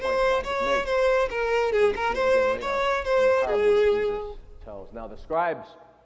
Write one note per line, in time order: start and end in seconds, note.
0.00 0.43 C5
0.44 0.85 C#5
0.85 1.29 C5
1.30 1.72 A#4
1.72 1.93 G#4
1.95 2.14 A#4
2.14 2.57 C5
2.61 3.04 C#5
3.04 3.46 C5
3.46 4.33 G#4